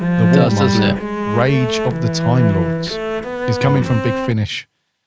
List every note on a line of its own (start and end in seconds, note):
0.00 0.47 F3
0.47 0.94 G3
0.99 1.46 G#3
1.46 1.91 A3
1.91 2.86 E3
2.89 3.23 A3
3.23 3.82 B3
3.83 4.31 C4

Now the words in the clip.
The War Does, Master? Rage of the Time Lords, is coming Mm. from Big Finish